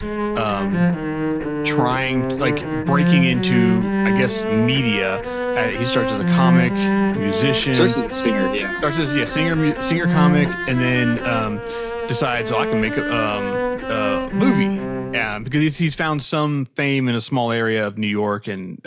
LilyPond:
\new Staff \with { instrumentName = "cello" } { \time 4/4 \tempo 4 = 126 gis4 g8 f8 dis4 d4 | c4 d8 dis8 f4 fis4 | g4 a4 ais4 b4 | c'4 f4 g4 a4 |
ais4 c'4 f'8 e'8 d'8 c'8 | ais8 c'8 f4 f'8 e'8 d'8 c'8 | ais2 a4 d'4 | b4 c'4 g4 c4 | }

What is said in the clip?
um, trying like breaking into I guess media. Uh, he starts as a comic musician. Starts as a singer, yeah. Starts as yeah singer mu- singer comic, and then um, decides oh I can make a um, a movie. Um, because he's, he's found some fame in a small area of New York and